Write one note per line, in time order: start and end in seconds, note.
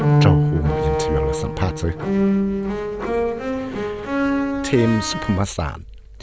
0.00 0.66 D3
0.66 2.00 D#3
2.03 2.68 G3
2.68 3.02 G#3
3.05 3.38 A#3
3.38 3.72 C4
3.74 4.05 G#3
4.05 4.72 C#4
4.73 5.41 D#4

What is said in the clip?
เจ้าหูมูอินเทอวิวเลยสัมภาษณ์ซื้อทีมสุภมสาร